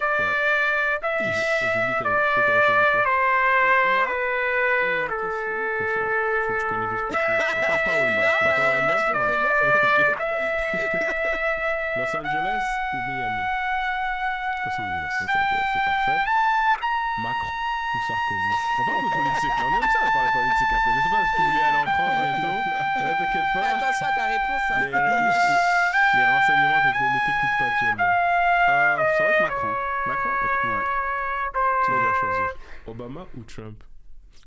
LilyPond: \new Staff \with { instrumentName = "trumpet" } { \time 4/4 \tempo 4 = 59 d''4 e''4 d''4 c''4 | b'4 a'2 e''4~ | e''4 d''4 e''2 | fis''2. g''4 |
a''8 ais''2. a''8~ | a''4. g''2~ g''8~ | g''8 f''4 g''4 gis''4 f''8~ | f''8 dis''8 cis''2 c''4 | }